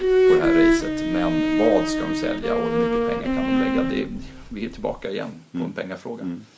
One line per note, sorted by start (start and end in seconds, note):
0.00 0.41 F#4
0.41 0.80 E4
0.80 2.42 D#4
2.42 3.23 A#3
3.24 4.05 C4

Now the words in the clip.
på det här racet. Men vad ska de sälja och hur mycket pengar kan de lägga? Det, vi är tillbaka igen på en pengafråga.